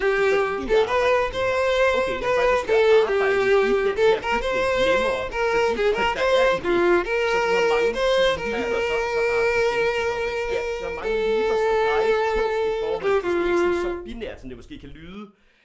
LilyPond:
\new Staff \with { instrumentName = "violin" } { \time 4/4 \tempo 4 = 136 g'4. a'8 b'4 c''4~ | c''4 b'4 a'4 g'4~ | g'4 a'8 ais'8 c''2 | ais'4 gis'8 ais'8 c''4 f'4 |
ais'2 c''4 ais'4~ | ais'1~ | ais'4 a'2.~ | a'4. g'8 f'2 | }